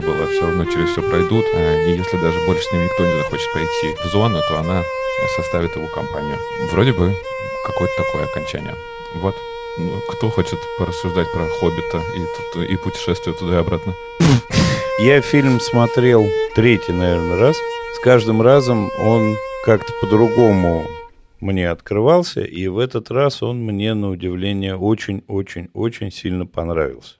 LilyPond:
\new Staff \with { instrumentName = "violin" } { \time 4/4 \tempo 4 = 91 g'4 f'8 g'8 a'4 ais'4 | c''4 ais'4 d''4 c''4~ | c''8 ais'2~ ais'8 c''4~ | c''4 ais'2.~ |
ais'1~ | ais'2 c''4 ais'4~ | ais'8 a'8 ais'2. | c''2 ais'2 | }